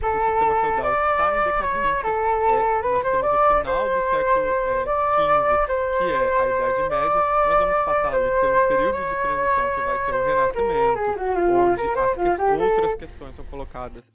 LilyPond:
\new Staff \with { instrumentName = "flute" } { \time 4/4 \tempo 4 = 148 a'2 d''2 | cis''4 a'2 b'8 c''8 | d''4 c''2. | d''2 c''2~ |
c''4 d''2. | c''2 cis''2~ | cis''4 c''4 ais'4 gis'8 fis'8 | f'4 ais'8 c''8 f'8 g'8 a'4 | }